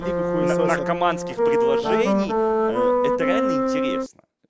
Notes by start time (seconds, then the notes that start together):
0.00 F3
1.36 A#3
1.83 A3
2.04 G3
2.27 A3
2.73 B3
3.18 C4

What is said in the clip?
лигу на- наркоманских предложений, да. э, это реально интересно.